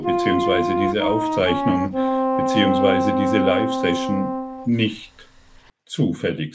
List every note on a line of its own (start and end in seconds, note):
0.00 0.94 F4
0.95 1.41 D#4
1.41 1.88 C#4
1.89 4.70 C4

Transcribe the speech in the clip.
bzw. diese Aufzeichnung beziehungsweise diese Live-Session nicht zufällig